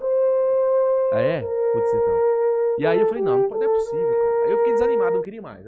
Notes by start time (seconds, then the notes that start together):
0.00 C5
1.40 A#4
2.81 A4
3.15 G4
3.51 A4
3.86 A#4